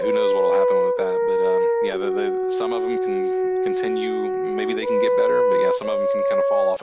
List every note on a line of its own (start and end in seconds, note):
0.00 0.96 B4
0.96 1.91 A#4
1.91 4.81 F#4
4.81 5.78 B4
5.82 6.77 C#5